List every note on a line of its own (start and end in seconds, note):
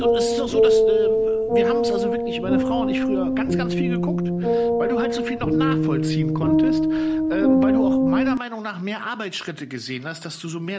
0.00 0.49 A#3
0.52 1.48 A3
1.48 2.46 A#3
2.48 3.46 C4
3.48 4.42 F3
4.42 5.41 A#3
5.42 6.41 D#3
6.43 7.40 D#4
7.40 8.37 C4